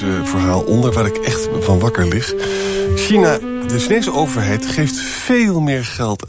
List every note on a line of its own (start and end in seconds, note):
0.00 0.55 C#4
0.55 2.25 A3
2.27 3.10 G3
3.10 3.38 A3
3.41 3.96 B3
3.96 5.10 C4